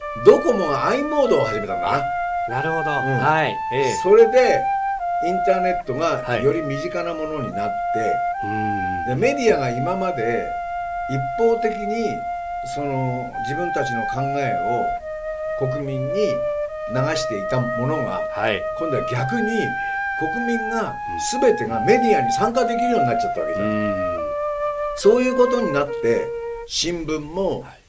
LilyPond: \new Staff \with { instrumentName = "flute" } { \time 4/4 \tempo 4 = 72 d''4. e''8 f''4 g''4 | a''4 g''4 f''4 dis''4~ | dis''4 f''4 g''4 f''4~ | f''1 |
g''4 f''4 dis''4 d''4 | dis''2. g''4~ | g''4 gis''4 g''4 f''4 | dis''4 d''4 c''4 ais'4 | }